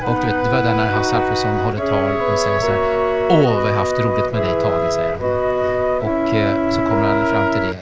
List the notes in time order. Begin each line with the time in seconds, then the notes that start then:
0.00 B3 D#4 B4 F#5
0.47 E4
0.87 D#4 F#4
1.76 C#4 G#4 C#5 E5
2.17 B3
2.60 A#3 F#4
3.44 B3 B4 D#5
4.29 E3 G#4 E5
5.18 B3 F#4 D#5
5.99 C#4 E4 E5
6.88 A#4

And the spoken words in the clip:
Och du vet, det var där när Hasse Alfredson håller tal och säger så här Åh, vad vi har haft roligt med dig Tage, säger han. Och eh, så kommer han fram till det.